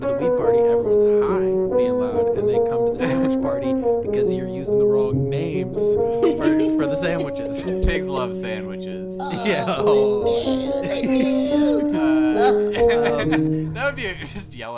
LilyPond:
\new Staff \with { instrumentName = "tuba" } { \time 4/4 \tempo 4 = 141 cis'8 b8 ais4 gis4 fis4 | b4 ais8 gis8 ais4 c'4 | cis'8 c'8 ais8 gis8 fis4 gis4 | cis4 fis8 gis8 ais4 dis'4 |
cis'2 fis2~ | fis2. gis4 | ais8 c'8 cis'4 c'4 d'4 | dis'4 gis4 ais4 dis4 | }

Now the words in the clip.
to the weed party, everyone's high, being loud, and they come to the sandwich party because you're using the wrong names for for the sandwiches. Pigs love sandwiches. Oh, yeah. Ew, they do. Um, That would be a, just yell